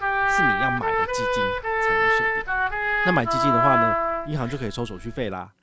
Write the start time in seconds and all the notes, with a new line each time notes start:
0.00 G4
0.81 A4
1.07 B4
1.63 A4
2.46 F#4
2.70 G#4
3.24 E4